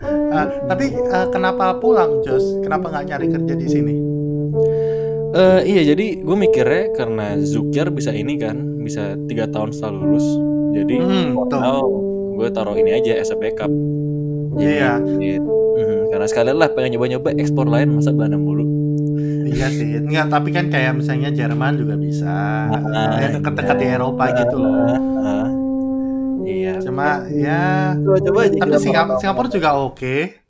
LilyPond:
\new Staff \with { instrumentName = "tuba" } { \time 4/4 \tempo 4 = 66 d'8 cis'8 b4 a8 g8 fis8 e8 | d4 a4 fis4 a4 | d2. d'4 | b4 g4 a4 d4 |
d'4 a2 d4~ | d1~ | d2 b4 c'4~ | c'4 fis4 d4 g4 | }